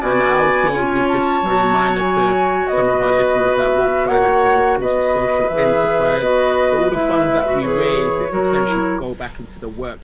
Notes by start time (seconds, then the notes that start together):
0.00 B3 F#4 D5 G#5
0.72 C#4 F4 C#5
1.08 A5
1.42 F#3 F#4
1.99 G#5
2.67 B3 D#5
2.87 B4
3.57 E5
4.07 A#3 C#5 F#5
4.80 B3 B4 D#5
5.48 E3 G#4 E5
6.19 B3 F#4 D#5
6.89 G#3 E4 E5
7.44 F#4
7.61 E3 G#4 C#5
8.29 F#3 F#4 A#4
8.66 E4